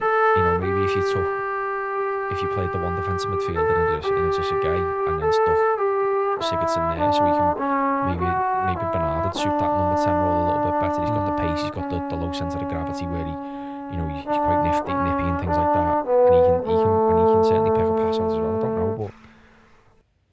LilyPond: \new Staff \with { instrumentName = "trombone" } { \time 4/4 \tempo 4 = 101 a'4 g'2.~ | g'2 a'8. g'4~ g'16~ | g'8. a'4 g'4 e'4 d'16~ | d'8. cis'4 fis'4 e'4 d'16~ |
d'2.~ d'8. cis'16~ | cis'1 | d'4 cis'4 d'4 b4 | a1 | }